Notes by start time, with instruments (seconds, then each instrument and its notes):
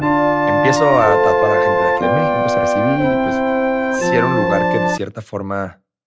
0.00 tuba D4, trombone F4, horn D5, trumpet A5
0.76 trumpet A#5
1.00 tuba A3, horn C5, trumpet A5
2.00 tuba B3, horn D5, trumpet G5
2.98 tuba C4, trombone E4, horn C5
3.99 tuba F3, trombone C4, trumpet A5
4.53 trombone D4